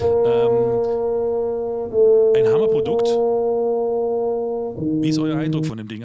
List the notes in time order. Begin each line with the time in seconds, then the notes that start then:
0.00 A#3
1.90 A3
2.84 A#3
4.77 D#3